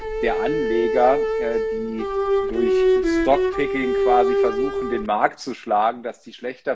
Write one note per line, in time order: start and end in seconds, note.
0.00 1.98 A4
1.98 2.49 G4
2.54 3.03 F#4
3.03 3.28 E4
3.31 3.51 F#4
3.51 5.04 G4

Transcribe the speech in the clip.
der Anleger, äh, die durch Stockpicking quasi versuchen, den Markt zu schlagen, dass die schlechter